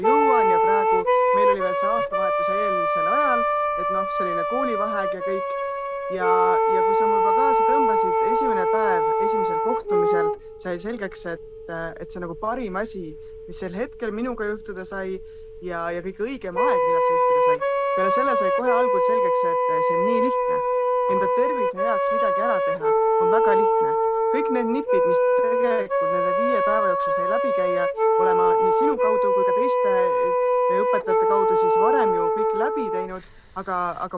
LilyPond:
\new Staff \with { instrumentName = "saxophone" } { \time 4/4 \tempo 4 = 58 a'4 b'8 cis''8 d''2~ | d''4 cis''4 a'2~ | a'4. gis'8 a'2~ | a'1 |
b'4 cis''4 b'2~ | b'4 cis''4 a'2 | b'4 cis''2 a'4 | b'2 a'2 | }